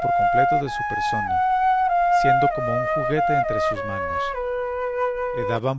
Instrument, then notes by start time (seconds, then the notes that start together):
flute
0.00 F5
0.65 G#5
1.27 F#5
1.89 F5
2.50 D#5
3.15 F5
3.43 D#5
3.75 C#5
4.34 B4